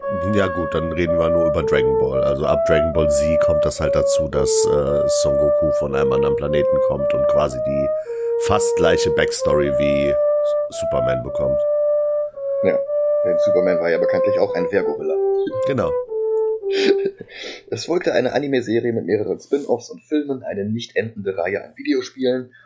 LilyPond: \new Staff \with { instrumentName = "horn" } { \time 4/4 \tempo 4 = 112 cis''2 d''4 a'4 | d''8 e''4 d''4. cis''4 | a'4 d''2 ais'4 | c''4 d''4 dis''4 ais'4~ |
ais'4. c''8 d''2 | e''4 d''2 cis''4 | d''2 c''4 b'8 a'8 | g'4 c''8 b'8 a'4 g'4 | }